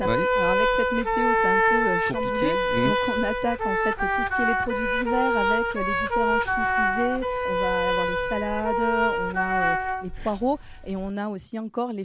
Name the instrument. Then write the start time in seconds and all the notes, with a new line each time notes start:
oboe
0.00 B4
1.04 A4
2.13 B4
3.59 A4
3.97 G4
4.29 F#4
4.68 B4
5.05 A#4
5.74 C#5
6.10 A#4
6.45 F#4
7.21 B4
8.63 A#4
9.34 F#4